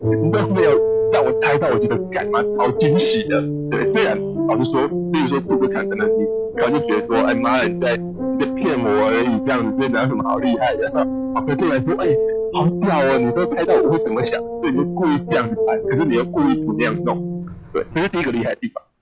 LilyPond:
\new Staff \with { instrumentName = "tuba" } { \time 4/4 \tempo 4 = 110 a,4 a2 gis8 fis8 | gis4 a4 d4 g4 | e'4 f4 g4 a4 | ais4 c'4 f4 c'4~ |
c'2. cis'4 | c'2 a4 f4 | ais4 a4 ais4 f4 | ais8 a8 g8 f8 dis4 f4 | }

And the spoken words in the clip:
你都没有让我猜到，我觉得干嘛超惊喜的。对，虽然老实说，例如说兔子看，可能你可能就觉得说，哎妈的，你在你在骗我而已，这样子，这哪有什么好厉害的？好，对我来说，哎，好屌哦！你都猜到我会怎么想，所以你就故意这样子拍，可是你又故意不那样弄，对，这是第一个厉害的地方。